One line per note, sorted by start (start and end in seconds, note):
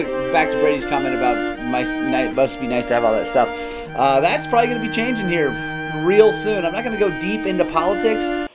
0.00 0.77 C4
0.00 0.79 D#4
0.00 0.43 G4
0.00 0.80 C5
0.43 0.79 A4
0.79 1.54 D4
0.79 1.56 F4
0.79 8.47 A#4
0.79 1.56 F5
1.54 2.31 D#4
1.54 2.34 D#4
1.54 2.33 G5
2.34 3.86 A#3
2.34 3.88 D4
2.34 3.88 F5
3.86 6.93 D#3
3.86 7.72 D#4
3.86 7.73 G5
6.95 7.71 D#4
7.72 8.47 D4
7.72 8.47 F4
7.72 8.47 F5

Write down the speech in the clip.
back to Brady's comment about my, must be nice to have all that stuff. Uh, that's probably going to be changing here real soon. I'm not going to go deep into politics,